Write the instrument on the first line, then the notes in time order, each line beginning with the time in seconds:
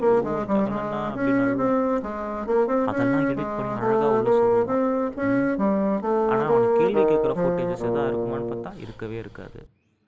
bassoon
0.00 A#3
0.23 G#3
0.47 G3
0.68 G#3
1.14 C#4
1.56 C4
2.02 G#3
2.46 A#3
2.66 C4
2.90 C#4
3.35 G#3
3.79 A3
4.23 A#3
4.66 C4
5.16 C#4
5.57 G3
6.01 A3
6.46 A#3
6.92 D#3
7.34 F3
7.77 A#2